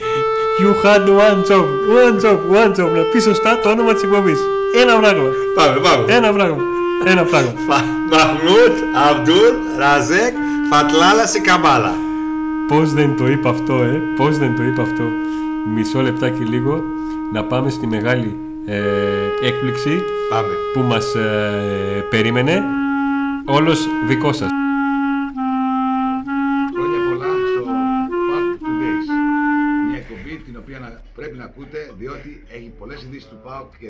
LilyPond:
\new Staff \with { instrumentName = "clarinet" } { \time 4/4 \tempo 4 = 64 a'4 g'2 a'4 | g'2. f'4 | dis'2. d'4 | dis'1~ |
dis'1 | gis'1 | cis'4 dis'4 cis'4 c'4 | cis'8 f'8 fis'8 c'8 f'8 dis'8 d'4 | }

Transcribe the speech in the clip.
You had one job, one job, one job. Να πεις σωστά το όνομα της εκπομπής. Ένα πράγμα. Πάμε, πάμε. Ένα πράγμα. Ένα πράγμα. Φα- Μαχμούτ, Αμπτούλ, Ραζέκ, Φατλάλα, Σικαμπάλα. Πώς δεν το είπα αυτό, ε; Πώς δεν το είπα αυτό; Μισό λεπτάκι λίγο να πάμε στη μεγάλη ε, έκπληξη Πάμε. που μας ε, περίμενε. Όλος δικό σας. Χρόνια πολλά στο Park Today's. Μια εκπομπή την οποία να- πρέπει να ακούτε διότι έχει πολλές ειδήσεις του ΠΑΟΚ και